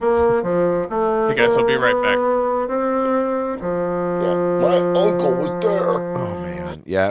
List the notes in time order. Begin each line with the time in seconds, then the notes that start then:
0.01 A#3
0.42 F3
0.89 A3
1.37 A#3
1.79 B3
2.67 C4
3.61 F3